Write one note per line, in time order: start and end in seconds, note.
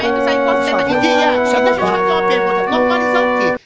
0.00 0.87 A#3
0.00 0.90 C#4
0.00 0.90 C#5
0.00 0.92 F#5
0.87 1.77 B3
0.87 1.35 D4
0.87 1.80 B4
0.87 1.36 G5
1.35 1.79 E4
1.35 1.77 F#5
1.77 2.70 F#3
1.77 3.57 F#4
1.77 2.69 A#4
1.77 2.66 C#5
2.66 3.57 B3
2.66 3.57 B4
2.66 3.56 D5